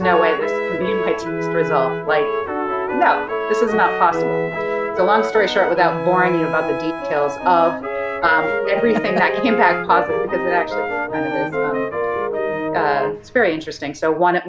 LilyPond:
<<
  \new Staff \with { instrumentName = "trumpet" } { \time 4/4 \tempo 4 = 146 cis''4 e''4 cis''4 b'4~ | b'4 cis''4 a'4 b'4 | cis''4 dis''4 e''2 | fis''2 gis''2~ |
gis''2. e''4 | f''4 dis''2 f''4 | d''4 dis''4 f''4 g''4 | f''8 dis''8 d''4 dis''4 c''4 | }
  \new Staff \with { instrumentName = "horn" } { \time 4/4 a'4 b'4. a'8 gis'4~ | gis'4 a'8 gis'8 fis'4. gis'8 | a'2 gis'4 b'4 | cis''4 b'2.~ |
b'4 cis''4 dis''4 cis''4~ | cis''2 c''2 | ais'8 gis'8 g'4 c''8 ais'4. | c''4 ais'2~ ais'8 gis'8 | }
  \new Staff \with { instrumentName = "trombone" } { \time 4/4 fis'4 e'2.~ | e'2 fis'8 e'8 d'4 | e'4 fis'4 b4 e'4~ | e'4 dis'4 e'2~ |
e'2 dis'4 gis'4 | ais'2 gis'2 | d'8 ais8 dis'4. d'8 dis'8 d'8 | c'4 f'4 dis'2 | }
  \new Staff \with { instrumentName = "tuba" } { \time 4/4 fis4 gis4 a4 e4~ | e4 a4 d'8 cis'8 b4 | a4 fis4 e4 gis4 | a4 b4 e2 |
e'4 cis'4 c'4 cis'4 | ais8 gis8 g8 dis8 gis8 g8 gis8 f8 | ais8 g8 c'8 ais8 gis8 ais8 dis4 | a4 ais8 gis8 g8 dis8 gis4 | }
>>